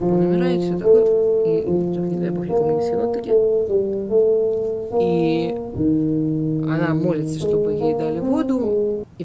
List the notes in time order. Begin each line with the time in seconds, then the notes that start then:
0.00 F3
0.82 A3
1.66 F3
2.49 A#3
3.27 A3
3.68 G3
4.09 A3
4.91 A#3
5.75 D#3
7.40 G#3
7.80 A#3
8.21 C4
8.62 G#3